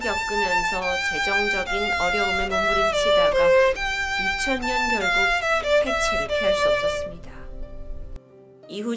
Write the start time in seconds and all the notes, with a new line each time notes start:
0.00 A5
0.81 G5
1.65 F5
2.50 E5
2.92 D5
3.32 C5
3.75 G5
4.62 A5
5.00 F5
5.41 E5
5.62 D5
5.86 E5
6.28 D5